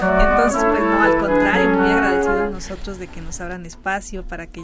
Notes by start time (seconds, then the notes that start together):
0.00 F#3 A3 F#4 D5
0.27 G#3 B3
0.49 A3 C#4 E4 C#5
0.66 D4
0.72 E4 A4
1.02 E3 B4
1.26 D4 G#4
1.50 F#3 C#4 A4
1.77 F#4
2.03 C#3 G#4
2.25 F4